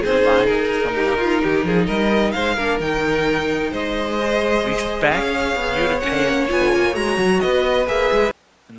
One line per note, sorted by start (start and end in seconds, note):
0.00 0.24 C4
0.00 2.58 D#4
0.00 0.92 G#4
0.00 0.46 C5
0.24 0.47 C#4
0.46 1.42 D#4
0.46 1.84 A#4
0.94 1.17 G4
1.18 1.41 F4
1.42 1.64 D#3
1.42 1.65 G4
1.64 1.87 F3
1.64 1.86 G#4
1.86 2.34 G3
1.86 2.32 A#4
1.86 2.31 D#5
2.31 2.57 G#3
2.31 2.55 C5
2.31 2.77 F5
2.55 2.79 A#3
2.55 2.80 D4
2.55 3.70 A#4
2.79 3.71 D#3
2.79 4.18 D#4
2.79 3.73 G5
3.70 5.10 G#3
3.70 5.09 C5
3.70 5.10 D#5
4.19 6.02 G#4
5.10 5.55 C#4
5.10 7.42 C#5
5.10 5.99 F5
5.55 6.01 B3
5.99 6.49 A#3
5.99 6.48 C#4
5.99 6.45 F#5
6.48 6.73 B3
6.48 6.92 F4
6.48 6.95 G#5
6.73 6.95 A#3
6.92 7.17 G#3
6.92 7.85 F#4
6.92 7.40 A#5
7.17 7.40 F#3
7.40 7.87 B3
7.40 8.31 B4
7.40 7.86 D#5
7.87 8.10 A#3
7.87 8.31 G#4
7.87 8.31 E5
8.12 8.31 G#3